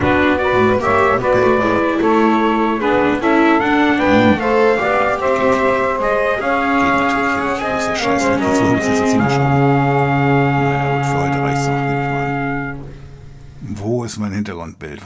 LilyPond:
<<
  \new Staff \with { instrumentName = "trumpet" } { \time 4/4 \tempo 4 = 150 b'4 d''4 e''4 d''4~ | d''4 cis''2 b'4 | e''4 fis''4 g''4 f''4~ | f''4 e''2 dis''4 |
f''2~ f''8 fis''8 gis''4 | f''4 dis''2 f''4~ | f''1~ | f''1 | }
  \new Staff \with { instrumentName = "saxophone" } { \time 4/4 fis'4 b'4 cis''4 b'4~ | b'4 a'2 gis'4 | a'2 b'4 c''4 | d''4 c''2. |
cis''2. dis''4 | cis''8 c''8 ais'4 gis'2~ | gis'1~ | gis'1 | }
  \new Staff \with { instrumentName = "viola" } { \time 4/4 d'4 fis'4 g'4 fis'4 | e'2. d'4 | e'4 d'2 a'4 | g'2. gis'4~ |
gis'1 | cis'2 c'4 cis'4~ | cis'1~ | cis'1 | }
  \new Staff \with { instrumentName = "double bass" } { \time 4/4 b2 ais4 b8 a8 | gis4 a2 b4 | cis'4 d'4 b4 a4 | b4 c'2 gis4 |
cis'2. c'4 | ais8 gis8 fis4 gis4 cis4~ | cis1~ | cis1 | }
>>